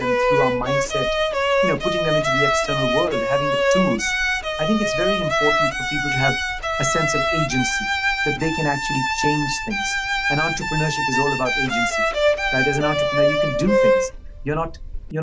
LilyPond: \new Staff \with { instrumentName = "violin" } { \time 4/4 \tempo 4 = 136 b'4. cis''8 dis''4 cis''4 | dis''4 e''4 dis''4 cis''4~ | cis''4 fis''4 dis''2 | e''4 fis''2 e''4~ |
e''4 g''2 a''4~ | a''2 g''2 | a''2 g''8 f''8 e''8 d''8 | g''4 d''2 c''4 | }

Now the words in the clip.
and through our mindset, you know, putting them into the external world, having the tools. I think it's very important for people to have a sense of agency that they can actually change things. And entrepreneurship is all about agency, right? As an entrepreneur, you can do things. You're not you're